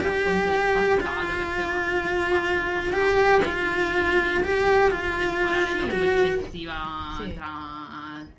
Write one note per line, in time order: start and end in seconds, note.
0.00 0.98 G4
0.99 2.93 F4
2.93 3.42 G4
3.44 4.43 F4
4.43 4.90 G4
4.90 5.89 F4
5.90 6.40 F#4